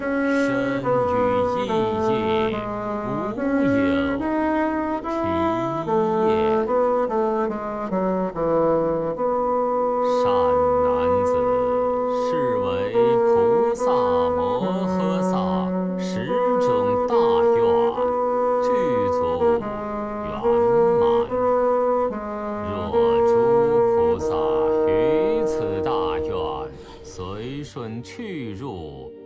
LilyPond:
\new Staff \with { instrumentName = "bassoon" } { \time 4/4 \tempo 4 = 72 cis'4 b4 a4 gis4 | cis'4 dis'4 e'4 a4 | b8 a8 gis8 fis8 e4 b4~ | b2.~ b8 ais8~ |
ais8 b4 fis2 b8~ | b8 ais4 b4.~ b16 ais16 gis8~ | gis8 ais4 b4 gis4 ais8~ | ais4 dis2. | }